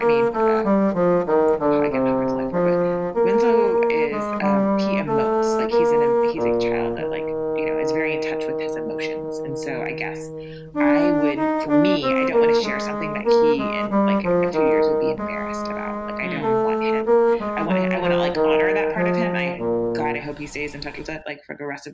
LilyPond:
\new Staff \with { instrumentName = "bassoon" } { \time 4/4 \tempo 4 = 95 ais8 a8 g8 f8 dis8 d8 c4 | f4 ais4. gis8 g4 | a4 ais4 ais,4 dis4~ | dis1~ |
dis4 d'4 dis'8 d'8 c'8 ais8 | gis4 ais8 gis8 g8 f8 dis4 | gis2 a4 ais8 gis8 | fis8 f8 dis4 f4 ais,4 | }